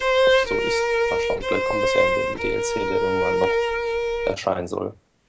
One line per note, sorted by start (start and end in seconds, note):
0.00 0.44 C5
0.44 1.38 A#4
1.41 2.35 C5
2.37 4.34 A#4